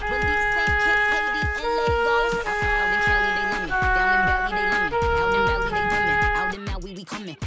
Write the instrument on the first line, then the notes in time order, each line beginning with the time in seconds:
oboe
0.00 G#4
1.62 A#4
2.44 G#4
3.69 F#4
4.49 G#4
4.91 A#4
5.70 G#4